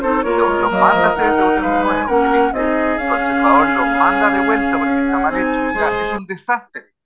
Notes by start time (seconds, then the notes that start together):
0.00 C4 D#4 A4 C5
0.22 A#3 F4 A#4 C#5
0.47 G#3
0.69 F#3 A#3 D#5
0.93 F3
1.15 D#3 D#4 F#5
1.61 G#3 B4 F5
1.86 G#5
2.06 A#3 C#4 A#4 F#5
2.52 C4 D#4 G#4 D#5
2.97 C#4 F5
3.91 C#3
4.84 C#4
5.06 F#5
5.28 C4 D#4 G#5
5.74 G#3 G#4 C5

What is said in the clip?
lo, manda a hacer esta cuestión de nuevo, el, el, conservador lo manda de vuelta porque está mal hecho. O sea, es un desastre.